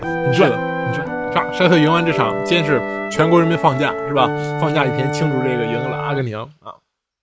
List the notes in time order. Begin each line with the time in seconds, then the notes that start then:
0.00 E3 B3 B4 G5
0.52 C4
1.04 B3 D4 F#5
2.09 G3 E5
3.11 A3 C#4 A4
4.15 D3 D4 F#5